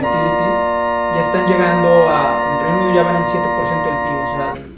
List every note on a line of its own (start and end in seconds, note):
0.00 4.55 A#3
0.00 4.55 F4
0.00 4.53 D5
0.00 4.55 A#5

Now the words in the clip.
utilities, ya están llegando a. En Reino Unido ya van en 7% del PIB, o sea,